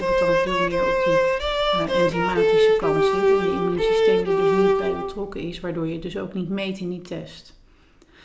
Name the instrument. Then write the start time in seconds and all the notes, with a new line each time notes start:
violin
0.00 C5
0.46 C#5
0.71 C5
1.40 D5
1.87 C5
2.12 A#4
2.36 A4
2.81 G4
3.78 A4
4.25 G4